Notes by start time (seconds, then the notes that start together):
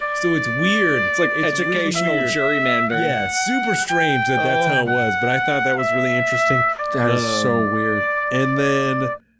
0.00 D5
1.94 E5
2.89 F#5
3.88 G5
4.86 F#5
5.78 E5
6.77 D5